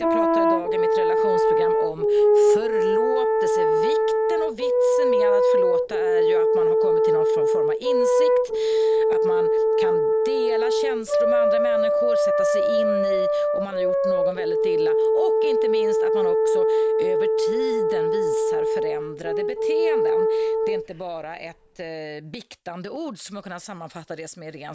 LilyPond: \new Staff \with { instrumentName = "horn" } { \time 4/4 \tempo 4 = 92 e'4 a'2 gis'4 | a'2. b'4~ | b'4 a'2. | b'4 a'2.~ |
a'4 d''2.~ | d''4 cis''4 a'2~ | a'1~ | a'4. gis'8 a'2 | }